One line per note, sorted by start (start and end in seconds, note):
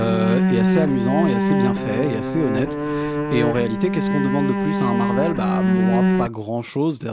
0.00 0.88 F#3
0.88 1.75 G3
1.75 2.65 C3
2.65 3.54 D3
3.56 5.35 G3
5.35 6.24 F#3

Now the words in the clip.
et assez amusant et assez bien fait et assez honnête. Et en réalité, qu'est-ce qu'on demande de plus à un Marvel? Bah moi, pas grand-chose.